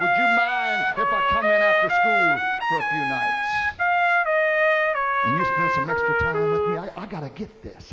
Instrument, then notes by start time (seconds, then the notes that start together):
trumpet
0.00 F5
0.46 F#5
0.96 C#5
1.41 D#5
1.89 F5
2.36 F#5
2.60 A#5
2.79 G#5
3.78 F5
4.25 D#5
4.94 C#5
5.38 C5
5.88 A#4
6.33 G#4